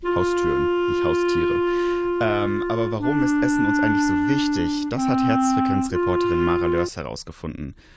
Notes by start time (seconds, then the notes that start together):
0.03 F4
2.98 D4
4.92 C4
5.90 F4